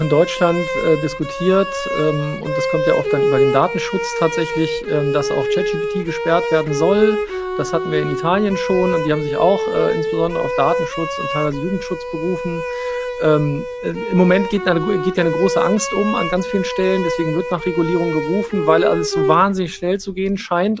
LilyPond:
\new Staff \with { instrumentName = "violin" } { \time 4/4 \tempo 4 = 99 c''2 cis''2 | c''4 gis'4 ais'2 | gis'2 ais'4 gis'4 | fis'2 b'4 a'4~ |
a'4 b'4 cis''4 b'4~ | b'2. ais'4 | fis'4 b'4 cis''4 b'4~ | b'4 ais'4. gis'4 g'8 | }